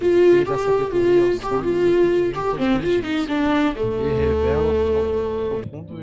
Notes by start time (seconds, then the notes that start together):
0.01 F4
0.45 G4
0.91 F4
1.42 G4
1.63 F4
2.34 G4
2.57 C4
2.82 F4
3.02 D#4
3.28 D4
3.75 A3